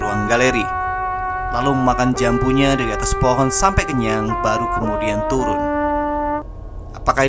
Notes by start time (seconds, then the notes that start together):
0.00 F#4
2.15 G4
4.28 F4
4.83 D#4
5.37 D4